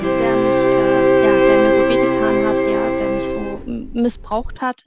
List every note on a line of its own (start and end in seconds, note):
0.00 3.55 C3
0.00 3.56 E4
0.00 3.56 G4
0.00 3.58 C5